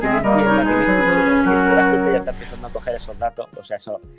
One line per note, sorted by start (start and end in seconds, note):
0.00 0.22 G#3
0.00 0.20 C4
0.00 0.20 G#4
0.00 0.12 D#5
0.12 0.22 E5
0.22 0.62 G3
0.22 0.44 A#3
0.22 0.63 A#4
0.22 0.42 D#5
0.43 1.02 D#4
0.43 0.63 C#5
0.62 0.83 G#3
0.62 1.44 G#4
0.62 1.45 B4
0.86 1.05 F#3
1.02 1.25 F3
1.02 2.25 C#4
1.25 1.44 C#3
1.44 2.25 F#3
1.44 2.26 F#4
1.44 2.26 A#4